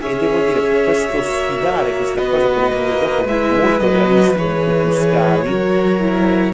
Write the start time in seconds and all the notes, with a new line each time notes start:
0.00 C#4 G#4 C#5 E5
1.09 A#3 F#4
2.17 B3 B4 D#5
2.72 A#3
3.25 G#3 E4 E5
3.79 F#3 F#4 D#5
4.36 E3 G#4 C#5
5.45 F#3 F#4 A#4
6.00 E4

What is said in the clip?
e, devo dire che questo sfidare questa cosa con un videogioco molto realistico in cui tu scali eh,